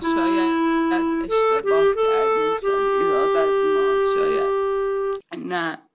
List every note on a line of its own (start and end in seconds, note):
0.01 1.28 E4
1.28 1.61 A4
1.63 1.94 G4
1.94 2.60 A4
2.61 5.21 G4